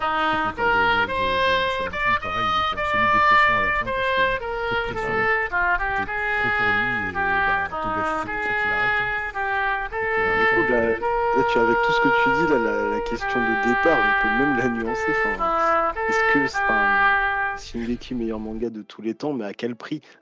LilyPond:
\new Staff \with { instrumentName = "oboe" } { \time 4/4 \tempo 4 = 109 dis'4 ais'4 c''4. d''8 | dis''4 d''2 c''4 | ais'4 a'4 f'8 g'8 gis'4~ | gis'4 g'4 dis'4 gis'4~ |
gis'4 g'4 a'2 | ais'1 | g'2. a'4 | e'4 a'4 g'2 | }